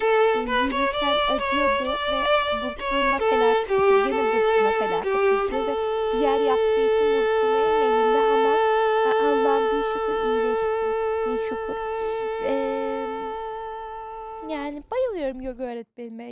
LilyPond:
\new Staff \with { instrumentName = "violin" } { \time 4/4 \tempo 4 = 131 a'4 b'8 cis''8 d''4 cis''4 | d''2 cis''4 a'4 | g'4 a'2 g'4 | a'1~ |
a'1~ | a'1~ | a'1~ | a'1 | }